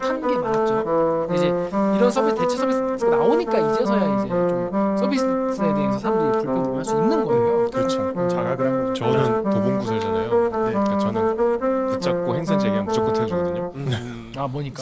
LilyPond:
\new Staff \with { instrumentName = "bassoon" } { \time 4/4 \tempo 4 = 140 c'8 b8 a4 e4 f4 | g4 a8 b8 c'4 ais4 | a4 g4 f4 g4 | c'4 g4 a4 c4 |
a4 ais4 c'4 f4 | c'4 a4 g4 a4 | ais8 a8 g4 a8 ais8 c'4 | f4 g4 a4 f4 | }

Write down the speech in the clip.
탄게 많았죠. 근데 이제 이런 서비스 대체 서비스가 나오니까 이제서야 이제 좀 서비스에 대해서 사람들이 불평 불만할 수 있는 거예요. 그렇죠. 음. 자각을 한 거죠. 저는 도봉구 살잖아요. 네. 그러니까 저는 붙잡고 행선지 얘기하면 무조건 태워주거든요. 음. 아 뭐니까.